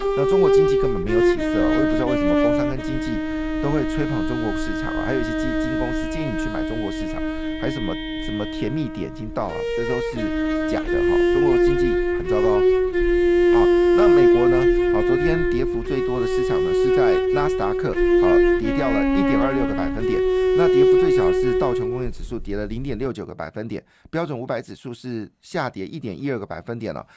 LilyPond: \new Staff \with { instrumentName = "viola" } { \time 4/4 \tempo 4 = 87 g'4. f'8 dis'4 d'4 | dis'1~ | dis'1~ | dis'4.~ dis'16 ais'4 dis'4 f'16~ |
f'4.~ f'16 fis'4 f'4~ f'16~ | f'2. fis'4~ | fis'2 f'4 cis'4~ | cis'4 fis'2. | }